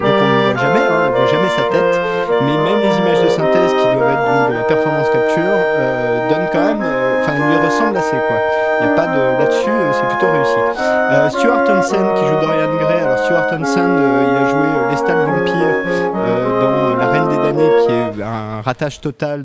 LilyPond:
<<
  \new Staff \with { instrumentName = "clarinet" } { \time 4/4 \tempo 4 = 106 d''4 f''4 d''4 c''4 | d''2 dis''4 f''4 | g''1 | gis''2 g''2~ |
g''4 gis''2 fis''4 | f''4 dis''2 fis''4 | f''2~ f''8 fis''8 gis''4~ | gis''8 dis''4. f''8 dis''8 cis''8 dis''8 | }
  \new Staff \with { instrumentName = "horn" } { \time 4/4 ais'4 c''4. ais'4 a'8 | ais'4. gis'8 g'4 ais'4~ | ais'1 | c''4 ais'2. |
c''2 cis''4 dis''4 | cis''4 ais'4 c''2 | gis'2 ais'4 gis'8 fis'8 | gis'8 ais'8 gis'8 fis'8 f'2 | }
  \new Staff \with { instrumentName = "trombone" } { \time 4/4 g'4 f'2.~ | f'4 ais4 dis'4. d'8 | dis'1~ | dis'4 f'4 dis'2~ |
dis'4 f'2 dis'4 | f'4 fis'4 dis'2 | cis'1~ | cis'4 c'2 ais4 | }
  \new Staff \with { instrumentName = "bassoon" } { \time 4/4 g4 a4 ais4 f4 | ais8 gis8 g8 f8 c'4 ais4 | dis2. dis'8 d'8 | c'4 d'4 dis'4. d'8 |
c'8 ais8 gis4 ais4 c'4 | cis'4 fis4 gis2 | cis'2 ais4 f8 dis8 | f8 fis8 gis4 a4 ais4 | }
>>